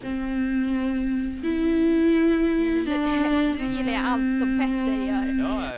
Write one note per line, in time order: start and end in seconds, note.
0.02 1.43 C4
1.43 2.86 E4
2.86 3.57 D4
3.57 5.71 C4